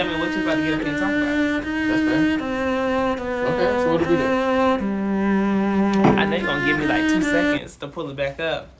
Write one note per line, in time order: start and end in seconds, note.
0.00 0.80 D#4
0.83 1.63 D4
1.63 2.39 D#4
2.39 3.17 C4
3.17 3.97 B3
4.05 4.79 C4
4.79 6.39 G3
6.40 6.80 F4
6.81 7.21 D#4
7.21 7.57 D4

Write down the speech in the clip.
I mean, what you about to get up here and talk about? That's fair. Okay, so what'll be that? I know you're gonna give me like two seconds to pull it back up.